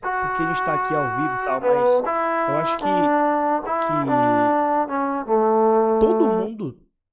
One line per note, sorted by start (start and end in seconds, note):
0.03 1.62 F#4
1.62 2.02 B3
2.05 2.81 E4
2.81 3.62 D4
3.66 4.06 E4
4.07 4.87 D4
4.87 5.26 C#4
5.26 6.47 A3